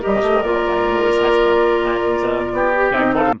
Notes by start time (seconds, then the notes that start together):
0.00 G3 G4 A#4 D#5
0.22 A3
0.42 A#3 F4 D5
2.52 B3 G4
2.76 G4
2.91 C4 D#4 D#5
3.15 A4 F5